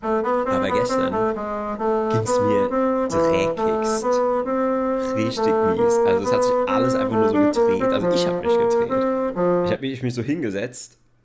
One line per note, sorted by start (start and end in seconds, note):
0.02 0.23 A3
0.23 0.45 B3
0.45 0.67 C4
0.67 0.88 B3
0.88 1.10 C4
1.11 1.33 A3
1.35 1.77 G#3
1.77 2.22 A3
2.25 2.69 B3
2.69 3.09 C4
3.09 3.53 E3
3.56 4.01 A3
4.01 4.44 B3
4.44 5.33 C4
5.36 5.76 A3
5.76 6.20 A#3
6.23 6.67 B3
6.67 7.11 C4
7.11 7.32 A3
7.32 7.54 D4
7.54 7.76 A#3
7.79 8.00 C4
8.00 8.43 F3
8.43 8.87 A#3
8.88 9.32 C4
9.35 9.76 F3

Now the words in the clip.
aber gestern ging es mir dreckigst. Richtig mies. Also es hat sich alles einfach nur so gedreht. Also ich habe mich gedreht. Ich habe mich, mich so hingesetzt